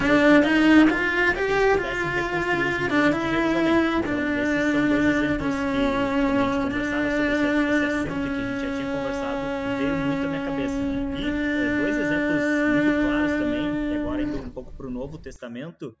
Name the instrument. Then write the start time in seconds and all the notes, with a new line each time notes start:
cello
0.00 D4
0.43 D#4
0.90 F4
1.35 G4
1.78 F4
2.90 D4
3.11 E4
4.05 D4
5.39 C#4
6.71 D4
8.09 C#4
11.23 D4